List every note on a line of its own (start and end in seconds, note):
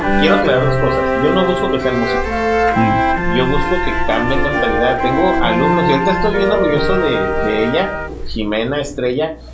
0.00 0.47 G3
0.00 0.45 D4
0.00 0.45 B4
0.00 0.25 G5
0.25 0.44 F5
0.44 0.91 C3
0.44 1.80 C4
0.44 1.80 G4
0.44 2.25 E5
0.91 2.04 C4
1.80 2.25 G4
1.80 4.07 C5
2.04 2.26 B3
2.25 2.71 A3
2.25 2.70 A4
2.25 2.74 F5
2.71 3.15 C4
2.71 3.16 E4
2.71 3.16 G5
3.15 3.60 F3
3.15 4.98 F4
3.15 4.52 A5
3.64 3.83 F4
3.83 4.06 E4
4.07 4.28 D4
4.07 4.97 D5
4.28 4.50 C4
4.53 4.97 A#3
4.53 5.42 G5
4.97 5.42 C4
4.97 5.43 E4
4.97 6.32 C5
5.42 6.33 F3
5.42 6.78 F4
5.42 6.32 A5
6.32 6.74 A#3
6.32 8.13 A#4
6.32 6.77 D5
6.74 8.09 D#3
6.74 8.14 G4
6.74 8.12 D#5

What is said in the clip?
quiero aclarar dos cosas. Yo no busco que sean músicos. Mm. Yo busco que cambien mentalidad. Tengo alumnos, y ahorita estoy bien orgulloso de, de ella, Jimena Estrella.